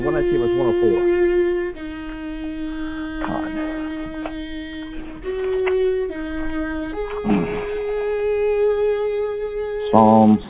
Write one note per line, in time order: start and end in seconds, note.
0.00 1.74 F4
1.74 5.22 D#4
5.22 6.09 F#4
6.09 6.93 D#4
6.93 10.41 G#4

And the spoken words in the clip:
119, verse 104. Con. Psalms